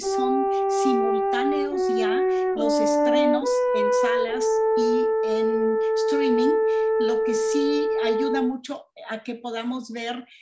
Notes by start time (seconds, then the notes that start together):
0.01 G4
1.71 F#4
2.56 D4
3.41 B4
4.29 A4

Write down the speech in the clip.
son simultáneos ya los estrenos en salas y en streaming, lo que sí ayuda mucho a que podamos ver